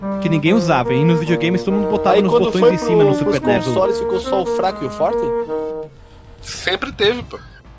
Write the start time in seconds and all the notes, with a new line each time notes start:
0.00 G3
0.44 F3
0.82 A#3
1.24 A#2
1.67 D#3
2.57 D#4
2.98 D4
3.40 D#4
3.81 A#3
4.23 C4
4.43 A#3
4.66 G#3
5.06 A#3
5.45 D#3